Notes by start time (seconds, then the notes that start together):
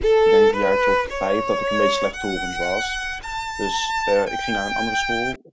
0.02 A4
0.53 B4
1.10 C#5
2.13 F#5
3.22 A5
4.26 G5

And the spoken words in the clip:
ik denk een jaartje of vijf, dat ik een beetje slechthorend was. Dus eh, ik ging naar een andere school.